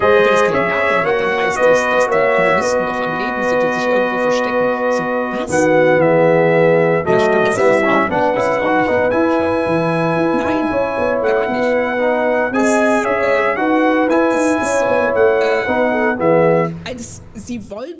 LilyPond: <<
  \new Staff \with { instrumentName = "trumpet" } { \time 4/4 \tempo 4 = 115 dis''4 e''4 fis''4 dis''4 | e''4 dis''2.~ | dis''2~ dis''8 fis''4 e''8~ | e''4. dis''4 e''4 fis''8~ |
fis''4. gis''2~ gis''8~ | gis''4. fis''2~ fis''8 | gis''4 e''4 fis''4 gis''4~ | gis''4 fis''2 e''4 | }
  \new Staff \with { instrumentName = "horn" } { \time 4/4 c''4 cis''2 b'4 | cis''4 b'2.~ | b'2~ b'8 fis'4 gis'8~ | gis'4. fis'4 e'4 b'8~ |
b'1~ | b'8 cis''4. b'2 | dis''4 cis''4 b'2 | cis''2 b'8 a'8 gis'4 | }
  \new Staff \with { instrumentName = "trombone" } { \time 4/4 gis'2 fis'2~ | fis'1~ | fis'2~ fis'8 b4.~ | b4. a4 b8 cis'8 d'8 |
e'8 fis'8 dis'8 e'2~ e'8~ | e'2. dis'4 | gis'2 fis'4 e'4~ | e'2 dis'4 b4 | }
  \new Staff \with { instrumentName = "tuba" } { \time 4/4 gis4 cis'4 ais4 b4 | ais4 b2.~ | b2~ b8 dis4 e8~ | e4. fis4 g4 b8 |
cis'8 dis'8 b8 e'4 e4 e'8 | dis'8 cis'8 b8 a8 b2 | c'4 cis'4 dis'4 e'8 dis'8 | cis'8 b8 a4 b4 e4 | }
>>